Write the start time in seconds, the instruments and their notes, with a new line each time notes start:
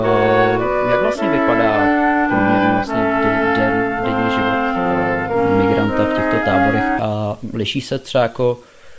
0.00 bassoon A#3, clarinet F#4, oboe C#5, flute F#5
0.58 bassoon B3, oboe B4, flute D5
1.14 bassoon C#4, clarinet E4, oboe A4, flute E5
1.71 bassoon D4, clarinet D4, flute F#5
2.29 bassoon G3, oboe B4, flute G5
2.84 bassoon A3, clarinet C#4, oboe A4
2.90 flute E5
3.44 flute F5
4.01 clarinet C4, oboe C5
4.73 bassoon F3, oboe A4
5.27 bassoon A#3, clarinet C#4, oboe A#4
5.85 bassoon C4, clarinet D#4, flute D#5
6.15 oboe G#4
6.42 bassoon C#4, clarinet C#4, flute F5
6.71 clarinet D#4, flute F#5